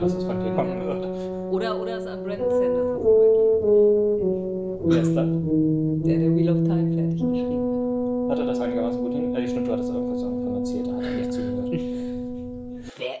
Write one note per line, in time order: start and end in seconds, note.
0.00 2.38 F#3
2.38 2.98 B3
3.01 3.61 A3
3.61 4.19 G#3
4.19 4.79 F#3
4.83 5.43 E3
5.43 6.00 D#3
6.00 7.20 E3
7.20 12.90 B3